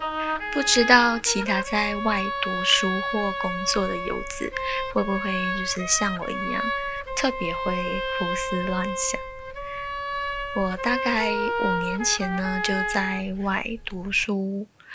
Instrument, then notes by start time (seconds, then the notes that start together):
oboe
0.00 D#4
0.39 G#4
1.25 A#4
1.45 C5
1.64 C#5
4.51 C5
4.96 C#5
5.77 D#5
6.21 C#5
7.06 C5
9.54 C#5
10.77 C5
11.17 A#4
11.98 G#4
12.20 G4
12.43 G#4